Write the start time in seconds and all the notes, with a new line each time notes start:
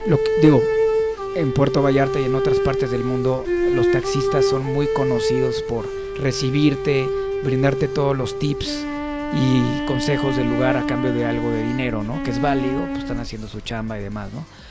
0.00 A4
1.16 G4
3.45 F4
4.03 G4
4.63 A4
5.76 G4
8.64 D4
12.10 C#4